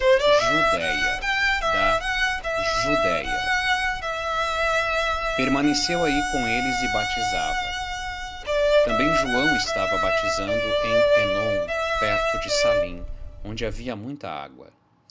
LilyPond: \new Staff \with { instrumentName = "violin" } { \time 4/4 \tempo 4 = 149 c''8 d''8 e''4 fis''4 g''4 | e''4 fis''4 e''2 | fis''2 e''2~ | e''2 fis''2~ |
fis''1~ | fis''4 d''4 e''4 fis''4 | e''2 d''2~ | d''4 e''2 d''4 | }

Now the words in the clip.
Judéia, da Judéia. Permaneceu aí com eles e batizava. Também João estava batizando em Enom, perto de Salim, onde havia muita água.